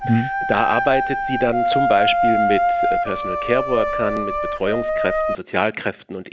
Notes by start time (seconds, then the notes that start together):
0.00 G5
1.51 F5
3.05 D5
4.61 D#5